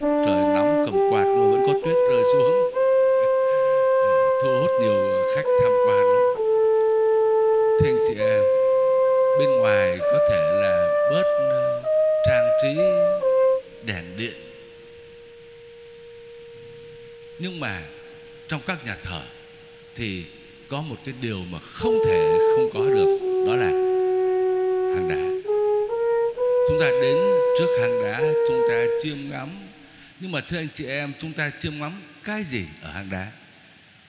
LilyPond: \new Staff \with { instrumentName = "horn" } { \time 4/4 \tempo 4 = 66 d'4 g'4 b'4 c''4~ | c''2 b'4 a'4~ | a'4 c''2 d''4~ | d''4 dis''4 d''8 c''8 ais'4~ |
ais'1~ | ais'1 | a'4 g'8 fis'2~ fis'8 | gis'8 ais'8 b'2 ais'4 | }